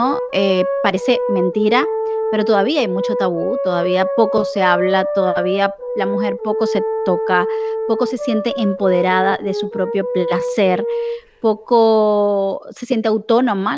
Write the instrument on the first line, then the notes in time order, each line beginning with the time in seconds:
horn
0.00 B4
0.29 C#5
0.94 B4
1.53 A4
2.74 B4
3.33 C#5
4.54 D5
5.78 B4
6.38 A4
8.17 D5
8.48 C#5
8.79 B4
9.08 A4
9.40 G#4
9.71 A#4
9.99 B4
10.61 A#4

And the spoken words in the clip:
eh, parece mentira, pero todavía hay mucho tabú, todavía poco se habla, todavía la mujer poco se toca, poco se siente empoderada de su propio placer, poco se siente autónoma.